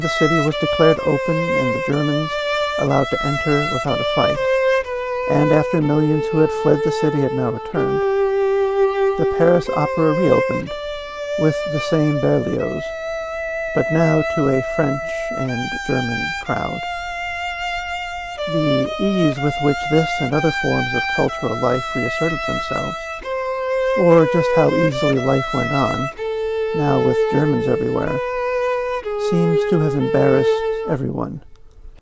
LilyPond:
\new Staff \with { instrumentName = "violin" } { \time 4/4 \tempo 4 = 62 e''8 d''8 c''4 d''4 e''4 | d''8 c''8 b'4 a'2 | g'2 c''4 d''4~ | d''4 e''2. |
g''4 f''2 d''8 dis''8 | f''4 g''4 e''2 | c''4 b'8 c''16 d''16 e''4 a'4~ | a'4 b'4 gis'4 a'4 | }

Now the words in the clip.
the city was declared open and the Germans allowed to enter without a fight, and after millions who had fled the city had now returned, the Paris Opera reopened with the same Berlioz, but now to a French and German crowd. The ease with which this and other forms of cultural life reasserted themselves, or just how easily life went on, now with Germans everywhere, seems to have embarrassed everyone.